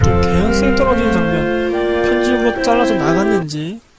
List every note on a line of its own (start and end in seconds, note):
0.00 0.44 F3
0.00 1.27 C4
0.00 0.43 A4
0.00 1.69 F5
0.44 0.86 G3
0.44 0.87 A#4
0.86 1.69 A3
0.86 1.72 C5
1.28 2.55 F4
1.69 2.55 A#3
1.69 2.57 D5
1.69 3.43 G5
2.55 3.43 C4
2.55 3.41 E4
2.55 3.00 C5
3.01 3.43 G4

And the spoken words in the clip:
좀 개연성이 떨어지는 장면, 편집으로 잘라서 나갔는지